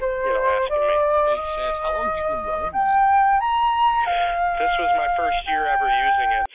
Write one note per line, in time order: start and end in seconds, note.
0.00 0.68 C5
0.69 1.35 D5
1.35 2.71 D#5
2.72 3.40 G5
3.40 4.05 A#5
4.05 5.42 F5
5.45 6.46 G5